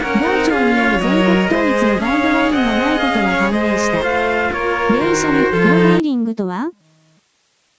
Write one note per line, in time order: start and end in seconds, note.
0.00 0.26 A#3
0.00 0.23 C#4
0.00 0.51 A#4
0.00 0.49 F#5
0.23 0.52 C4
0.23 0.48 D#4
0.49 0.99 C#4
0.49 1.00 F4
0.49 0.74 G#4
0.49 0.99 F5
0.74 1.49 C#5
0.99 1.49 F#3
0.99 1.52 A#4
0.99 2.00 D#5
1.49 1.98 G#3
1.49 4.01 G#4
1.49 2.00 C5
1.98 2.48 C#4
1.98 2.50 F5
2.04 2.52 C#5
2.51 3.01 C4
2.51 3.27 D#5
2.51 2.99 F#5
2.99 3.51 C#4
2.99 3.49 F5
3.29 3.52 C#5
3.51 4.00 G#3
3.51 4.52 C5
3.51 4.01 D#5
4.00 4.50 A3
4.00 5.01 F4
4.00 4.53 F5
4.52 5.00 A#3
4.52 5.50 A#4
4.52 5.01 C#5
5.00 5.50 D#3
5.00 5.53 F#4
5.00 6.00 C5
5.50 6.00 F3
5.50 5.76 F4
5.50 6.00 A4
5.76 6.00 D#4